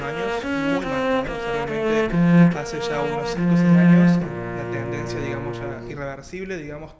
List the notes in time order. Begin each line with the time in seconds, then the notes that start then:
0.00 A#3
0.42 C#4
0.83 C4
1.27 A#3
1.67 A3
2.12 F3
2.52 A#3
3.36 F3
4.24 A#2